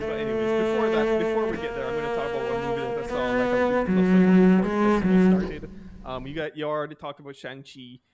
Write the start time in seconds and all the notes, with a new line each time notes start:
0.00 A3
1.55 A#3
3.09 B3
3.87 F#3
4.63 G#3
5.03 F#3